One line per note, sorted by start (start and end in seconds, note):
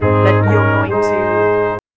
0.00 0.87 G#2
0.00 0.46 C4
0.00 0.87 D#4
0.00 0.42 G#4
0.42 0.87 A#4
0.48 0.91 C#4
0.87 1.76 G#3
0.87 1.79 D#4
0.87 1.77 G#4
0.87 1.79 C5